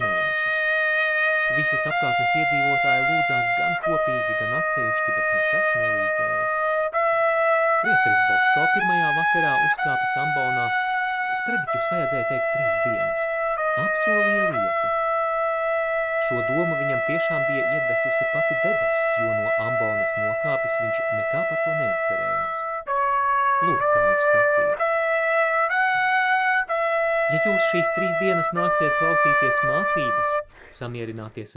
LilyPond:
\new Staff \with { instrumentName = "trumpet" } { \time 4/4 \tempo 4 = 63 dis''2 f''2 | dis''2.~ dis''16 e''8.~ | e''16 fis''4 gis''4 fis''4.~ fis''16~ | fis''16 e''2 dis''4 e''8.~ |
e''1~ | e''1 | cis''4 d''4 e''4 fis''4 | e''2 d''2 | }